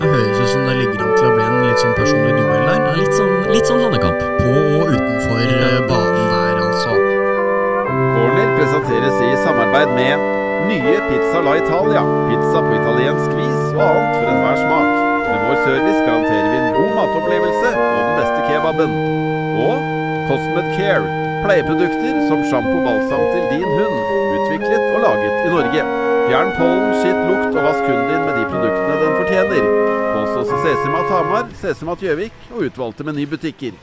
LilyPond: <<
  \new Staff \with { instrumentName = "trumpet" } { \time 4/4 \tempo 4 = 61 d''1~ | d''4 e''4 d''2 | c''4 d''4 e''2 | d''2 f''2 |
g''8 a''8 ais''4 gis''8 g''4.~ | g''2.~ g''8 gis''8 | ais''4 gis''4 fis''2 | f''4 dis''2 cis''4 | }
  \new Staff \with { instrumentName = "horn" } { \time 4/4 b'4 a'8 b'8 c''4 b'8 c''8 | d''4. c''4. b'4 | g'4 b'2 a'8 g'8 | fis'2 ais'2~ |
ais'4. c''8 d''4 ais'4~ | ais'2. c''4 | cis''4 c''4 ais'4 gis'4~ | gis'4 ais'4 gis'2 | }
  \new Staff \with { instrumentName = "trombone" } { \time 4/4 g'4 a'4 g'8 fis'8 g'4~ | g'2 a'4 g'8 f'8 | e'4 d'2 cis'4 | a2 d'8 dis'8 f'8 d'8 |
dis'2 f'4 dis'4~ | dis'1~ | dis'2 cis'4 dis'4 | cis'4. c'16 ais16 c'4 f'4 | }
  \new Staff \with { instrumentName = "tuba" } { \time 4/4 g4 fis4 d4 g8 a8 | b8 g8 c'4 f4 g4 | c4 g2 a4 | d2 ais8 c'8 d'8 ais8 |
dis'4 g8 gis8 ais4 dis4~ | dis2 dis'8 d'8 c'8 ais8 | gis8 g8 gis4 ais4 c'4 | cis'4 fis4 gis4 cis4 | }
>>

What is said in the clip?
Det høres ut som det ligger an til å bli en litt sånn personlig duell der. Ja, Litt sånn, litt sånn hanekamp. På og utenfor. Eh, banen der, altså. Corner presenteres i samarbeid med Nye Pizza La Italia. Pizza på italiensk vis og annet for enhver smak. Med vår service garanterer vi en god matopplevelse og den beste kebaben. Og Cosmed Care. Pleieprodukter som sjampo og balsam til din hund. Utviklet og laget i Norge. Fjern pollen, skitt, lukt og vask hunden din med de produktene den fortjener. Få oss hos CC-Mat Hamar, CC-Mat Gjøvik og utvalgte menybutikker.